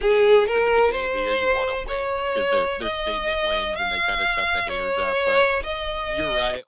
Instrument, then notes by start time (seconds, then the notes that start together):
violin
0.01 G#4
0.47 A#4
0.91 C5
1.87 C#5
2.81 D#5
3.75 F5
4.69 C#5
5.62 D#5